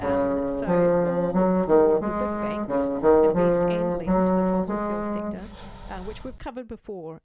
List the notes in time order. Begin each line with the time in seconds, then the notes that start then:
0.00 C#3
0.66 F3
1.33 F#3
1.66 D#3
2.00 G#3
2.67 C#3
3.01 D#3
3.33 F3
4.06 F#3
4.66 G#3